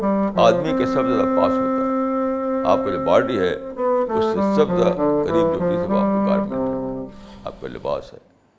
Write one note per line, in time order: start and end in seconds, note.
0.00 0.30 G3
0.34 0.64 F3
0.64 3.75 C4
3.75 4.05 B3
4.07 4.34 A3
4.34 4.64 G3
4.67 4.95 F3
4.95 5.25 D3
5.27 5.57 E3
5.58 5.87 F3
5.87 6.47 G3
6.47 7.07 C3